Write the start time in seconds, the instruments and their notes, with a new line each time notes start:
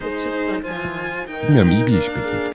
0.00 bassoon G#3, cello D#4, horn G#4, violin C5
0.62 bassoon F3, cello F4, horn C5, violin G#5
1.26 bassoon D#3, cello D#4, horn A#4, violin G5
1.89 bassoon A#3, cello D4, violin F5
2.21 horn G#4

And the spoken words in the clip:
Bilmiyorum iyi bir işbirliğiydi. I don't know.